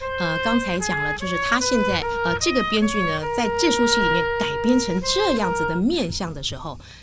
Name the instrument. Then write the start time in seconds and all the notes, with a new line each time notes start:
oboe
0.00 C5
0.79 G#4
1.20 C#5
1.60 B4
2.01 A#4
2.40 D#5
2.80 C#5
3.21 A#4
5.01 C5
5.40 A#4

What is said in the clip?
呃，刚才讲了，就是他现在呃，这个编剧呢，在这出戏里面改编成这样子的面相的时候，